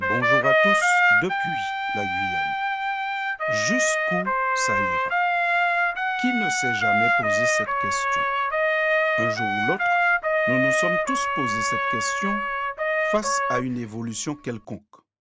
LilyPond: \new Staff \with { instrumentName = "trumpet" } { \time 4/4 \tempo 4 = 141 c''8 d''8 dis''4 f''4 g''4~ | g''1 | dis''2 c''2 | f''2 fis''2 |
f''4 dis''4 cis''2 | dis''2 fis''4 f''4 | dis''2 cis''2~ | cis''2 dis''4 cis''4 | }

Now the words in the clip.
bonjour à tous depuis la Guyane. Jusqu'où ça ira? Qui ne s'est jamais posé cette question? Un jour ou l'autre, nous nous sommes tous posé cette question face à une évolution quelconque.